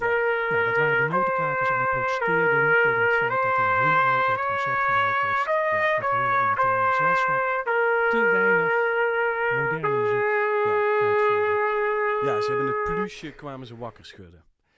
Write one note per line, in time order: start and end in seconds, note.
0.00 1.09 A#4
1.12 2.21 C5
2.21 3.29 A#4
3.29 4.36 C5
4.36 5.45 C#5
5.46 6.00 D#5
6.01 6.56 C#5
6.57 7.66 C5
7.66 9.82 A#4
9.82 13.10 G#4